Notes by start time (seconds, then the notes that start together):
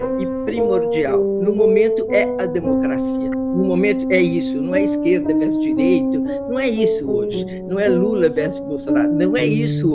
0.00 C4
0.56 A#3
1.06 G3
1.56 A3
2.08 B3
2.63 C4
4.71 D4
5.24 D#4
5.76 C4
6.25 C#4
6.76 A3
7.06 G#3
7.33 F#3
7.85 B3
8.36 C#4
8.86 D4
9.37 D3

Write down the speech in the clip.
e primordial. No momento é a democracia. No momento é isso, não é esquerda versus direito, não é isso hoje. Não é Lula versus Bolsonaro, não é isso